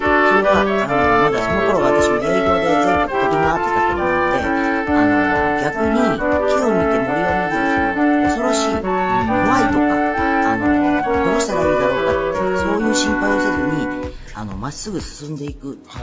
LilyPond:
<<
  \new Staff \with { instrumentName = "flute" } { \time 4/4 \tempo 4 = 136 d''4. e''8 f''4 e''4 | d''4 e''4 f''4 g''4 | a''4 g''2 fis''4~ | fis''4 e''4 d''4 e''4 |
fis''4 g''4 fis''4 e''4 | a''4 g''4 fis''4 g''4 | fis''4. e''8 d''4 cis''4~ | cis''4 b'2. | }
  \new Staff \with { instrumentName = "oboe" } { \time 4/4 a'4 b'8 cis''8 d''4 cis''4 | a'4 e''4. d''8 c''8 ais'8 | a'4 d''4 a'2~ | a'4. g'8 fis'8 d'8 a'4~ |
a'1 | cis''4 d''4 a'2~ | a'8 b'8 cis''4 b'2 | ais'4 fis'2. | }
  \new Staff \with { instrumentName = "clarinet" } { \time 4/4 fis'4 g'4 a'4. g'8 | f'4 a'2 g'4 | f'2 e'4 d'4~ | d'4 cis'4 d'8 g'8 cis'4 |
d'4 e'4 d'4 cis'4 | fis'4 d'2 e'4 | d'4 cis'4 fis'4 g'4 | fis'8 e'8 d'2. | }
  \new Staff \with { instrumentName = "bassoon" } { \time 4/4 d'4 g4 d4 a,4 | d4 cis'4 d'4 e'4 | f'4 b4 cis'4 d'4 | d4 a4 b4 a4 |
d'4 cis'4 d'4 a4 | fis4 b8 cis'8 d'4 cis'4 | d'4 ais4 b4 e4 | fis4 b,2. | }
>>